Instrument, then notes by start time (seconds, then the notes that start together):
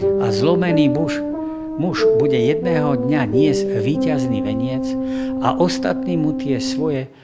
tuba
0.00 G3
0.68 D4
1.32 D#4
1.97 A3
2.62 B3
3.31 G3
3.93 C4